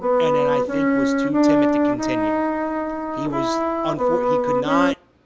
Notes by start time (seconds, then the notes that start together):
0.00 B3
0.66 C#4
1.32 D4
1.97 D#4
3.31 E4
3.97 B3
4.65 C#4